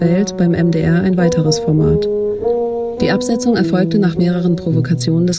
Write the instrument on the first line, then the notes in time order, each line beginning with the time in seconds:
tuba
0.00 F#3
1.19 B3
1.45 A#3
1.77 G#3
2.40 A#3
2.97 B3
3.55 E3
4.14 F#3
4.70 B2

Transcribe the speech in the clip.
Welt beim MDR ein weiteres Format. Die Absetzung erfolgte nach mehreren Provokationen des